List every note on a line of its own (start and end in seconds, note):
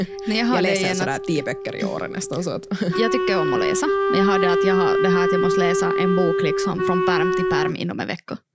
0.00 2.90 G4
2.90 3.83 F#4
3.83 6.73 G4
6.74 7.71 F#4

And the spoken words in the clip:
Men jag, Jag har det läser sådär att, tio böcker i året nästan. Så att, jag tycker om att läsa, men jag har det, att jag har det här att jag måste läsa en bok liksom från perm till perm inom en vecka.